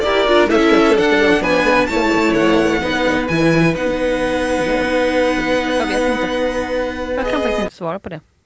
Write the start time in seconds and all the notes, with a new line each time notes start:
0.00 E4 G4 A#4 D5
0.26 D4 F4
0.47 C#4 E4 A4 E5
0.97 D4 F#5
1.41 B3 B4 G#5
1.86 A3 E4 C#5 A5
2.34 F#5
2.80 B3 D#4 B4
3.27 E3 E4 G#5
3.74 B3 D#4 F#5
7.21 G#4 D#5